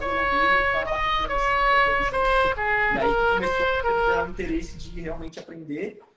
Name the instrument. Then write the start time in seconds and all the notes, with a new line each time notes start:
oboe
0.00 C#5
0.85 D#5
1.28 C#5
2.12 C5
2.56 G#4
3.01 A#4
3.41 C5
3.83 A#4